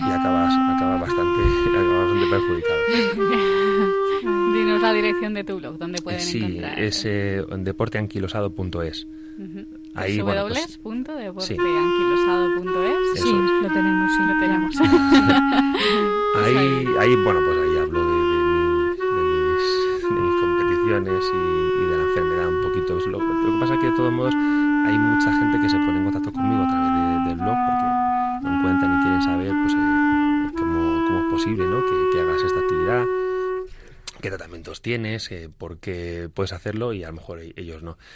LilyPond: \new Staff \with { instrumentName = "clarinet" } { \time 4/4 \tempo 4 = 57 c'4 f'4. ais'8 g'4 | f'4 dis'2.~ | dis'2. f'4 | fis'8 f'8 dis'4 cis'4 gis'4 |
fis'4 f'4 fis'4 f'4 | fis'2 e'4 d'4~ | d'4 c'4 b4 cis'4 | d'4 e'4 fis'2 | }